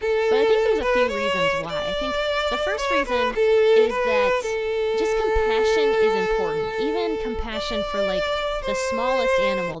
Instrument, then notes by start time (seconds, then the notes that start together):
violin
0.01 A4
0.81 B4
1.08 C#5
1.69 D5
2.77 C#5
3.05 B4
3.35 A4
3.89 B4
4.42 A4
7.52 D5
8.61 C5